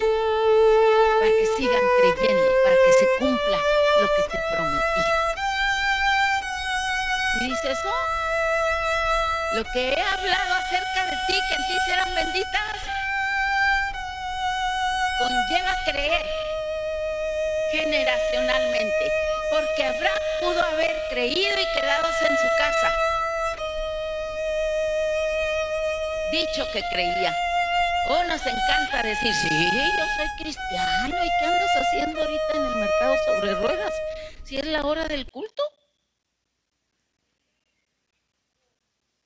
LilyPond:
\new Staff \with { instrumentName = "violin" } { \time 4/4 \tempo 4 = 56 a'4. b'8 c''4 d''4 | e''4 g''4 fis''4 e''4~ | e''4 fis''2. | g''4 fis''2 dis''4~ |
dis''1 | e''2 dis''2~ | dis''4 f''4. fis''8 gis''4~ | gis''8 fis''8 f''4 dis''2 | }